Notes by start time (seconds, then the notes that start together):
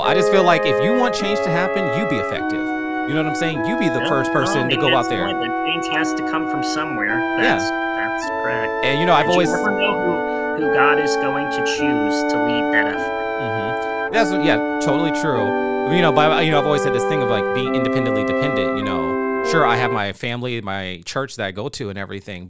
0.00 G#3 G#4 C5 D#5
1.18 C#4 C#5 E5
2.36 D#4 F#4 B4 F#5
3.52 E4 G#5
4.71 F#4 F#5
5.88 D#4
7.06 E4 G5
8.21 C#4 A4 A5
9.42 B3 D4 F#5
10.57 A3 C#4 G5
11.77 D4 F#5
12.92 C#4 E4 G5
14.12 D4 F#5
15.30 B3 G4 G5
16.47 G3 G4 B4
17.64 C4 C5 E5
18.81 E4 G4 C5
19.41 A#3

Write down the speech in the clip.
I just feel like if you want change to happen, you be effective. You know what I'm saying? You be the No, first no, person to go out the there. point. The change has to come from somewhere. Yeah. That's that's correct. And you know, I've And you always never know who who God is going to choose to lead that effort. hmm That's yeah, totally true. You know, but you know, I've always said this thing of like being independently dependent. You know, sure, I have my family, my church that I go to, and everything.